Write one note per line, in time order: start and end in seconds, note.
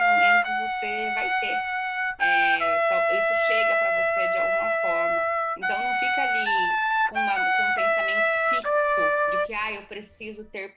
0.00 0.43 F5
0.44 2.16 F#5
2.18 2.59 G5
2.59 5.61 E5
5.61 6.45 F#5
6.45 7.10 A5
7.14 7.35 G5
7.35 7.77 F#5
7.77 8.63 E5
8.64 9.50 D5